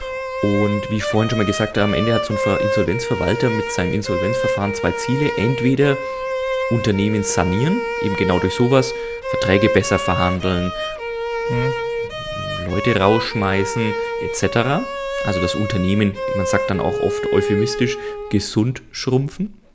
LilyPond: \new Staff \with { instrumentName = "violin" } { \time 4/4 \tempo 4 = 104 c''4.~ c''16 d''16 dis''4 d''4 | c''4 ais'2 c''4 | ais'2 c''2 | ais'1 |
c''4 cis''4 dis''4 ais'4~ | ais'4 dis''4 cis''8 b'8 ais'4~ | ais'4 cis''2. | c''4 gis'2. | }